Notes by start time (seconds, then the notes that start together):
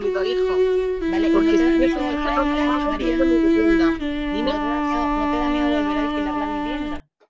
0.01 F#4
1.01 E4
1.98 D4
3.01 E4
3.99 D4